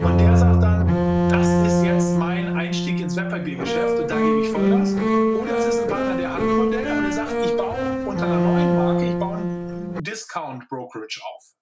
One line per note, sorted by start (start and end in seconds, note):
0.00 0.87 F2
0.87 3.60 F3
3.64 4.10 A#3
4.11 4.53 A3
4.53 4.99 G3
5.00 5.45 A3
5.45 5.90 A#3
5.90 6.36 C4
6.38 6.84 A3
6.84 7.27 D4
7.27 7.72 A#3
7.73 8.15 C4
8.15 9.97 F3